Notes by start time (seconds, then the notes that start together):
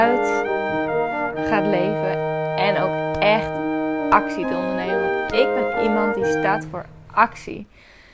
0.00 G#3 D4 A#4 F5
0.44 G3 D#4 G5
0.69 D#3
0.87 A#3 F5
1.10 D4
1.32 D#3 D#4 G5
3.54 D#4
3.98 D4
4.40 C4 C5 G#5
4.82 G4 G5
4.89 A#3
5.29 G#3 C5 F5
5.74 A#3 D4 A#4
6.16 D#3 A#3 G5